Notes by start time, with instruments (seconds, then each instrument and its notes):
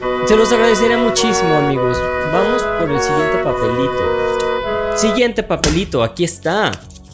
0.00 bassoon B2, clarinet F#4, oboe B4, flute D#5
0.59 bassoon B3
0.88 flute E5
1.15 bassoon A#3, oboe C#5, flute F#5
1.73 bassoon B3, oboe B4, flute D#5
2.31 bassoon A#3, clarinet G#4
2.59 bassoon G#3, flute E5
2.86 bassoon A#3, clarinet F#4, oboe C#5
2.92 flute F#5
3.18 flute E5
3.44 bassoon B3, oboe B4, flute D#5
4.02 bassoon A#3
4.62 bassoon G#3, clarinet G#4, flute E5